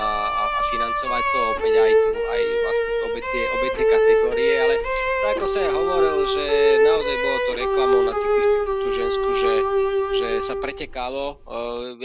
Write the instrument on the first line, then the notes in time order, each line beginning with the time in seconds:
viola
0.00 D5
1.04 C#5
1.60 A4
2.14 A#4
3.22 C5
3.76 A4
4.31 A#4
4.84 C5
5.40 G4
6.47 A4
7.00 B4
7.59 G4
8.11 G#4
8.65 G4